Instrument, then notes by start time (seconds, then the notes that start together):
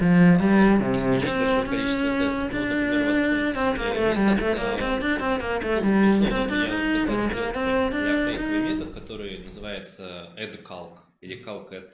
cello
0.00 F3
0.40 G3
0.80 C3
1.25 C4
1.65 C#4
2.51 D4
3.55 C4
3.76 A#3
3.95 A3
4.15 G3
4.40 A3
4.56 A#3
4.80 C4
5.01 D4
5.19 C4
5.40 A#3
5.62 A3
5.82 G3
6.30 C4
6.49 D4
6.69 D#4
7.08 G#3
7.33 A#3
7.54 C4
7.92 D4
8.36 D#4